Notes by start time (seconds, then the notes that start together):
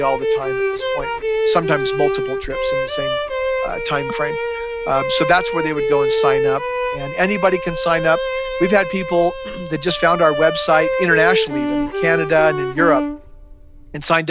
0.00 A#4
0.21 A4
0.43 G4
0.79 C5
1.00 A#4
1.21 A4
1.62 G4
2.51 C5
2.87 D5
3.28 C5
3.70 A#4
4.92 C5
5.35 A#4
5.74 A4
6.57 B4
6.98 C5
9.86 D5
10.67 C5
11.09 A4
11.49 D4
11.91 G4
12.36 F#4
12.75 D4